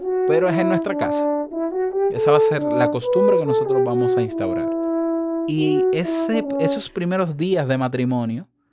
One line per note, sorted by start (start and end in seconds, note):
0.00 0.42 F#4
0.42 0.85 E4
0.85 1.50 D4
1.51 1.71 E4
1.71 1.91 F#4
1.91 2.13 G4
2.14 2.56 A4
2.56 2.99 D4
3.02 3.44 B4
3.44 3.65 A4
3.65 3.86 G4
3.86 4.27 F#4
4.27 5.55 E4
5.56 5.99 F#4
6.02 6.32 E4
6.32 6.41 D4
6.41 6.84 C#4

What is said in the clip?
pero es en nuestra casa. Esa va a ser la costumbre que nosotros vamos a instaurar. Y ese, esos primeros días de matrimonio,